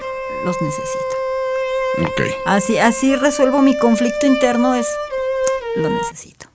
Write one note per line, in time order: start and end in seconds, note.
0.00 3.05 C5
3.08 5.10 D5
5.10 5.61 C5
5.61 6.12 A#4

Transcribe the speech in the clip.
Los necesito. Ok, Así, así resuelvo mi conflicto interno, es... Lo necesito.